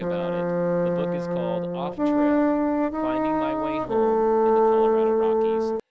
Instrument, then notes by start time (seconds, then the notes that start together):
bassoon
0.00 F3
1.96 D4
2.91 D#4
3.88 A3